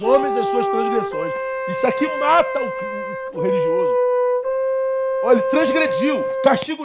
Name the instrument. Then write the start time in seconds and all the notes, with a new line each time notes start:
horn
0.02 G4
1.11 C5
3.34 B4
4.43 C5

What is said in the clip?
homens as suas transgressões. Isso aqui mata o, o, o religioso. Olha, ele transgrediu, castigo